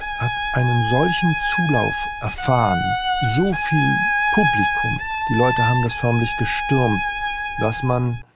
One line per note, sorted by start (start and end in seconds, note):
0.00 2.35 G#5
2.37 3.52 F#5
3.52 4.99 G#5
4.99 5.87 A5
5.88 8.22 G#5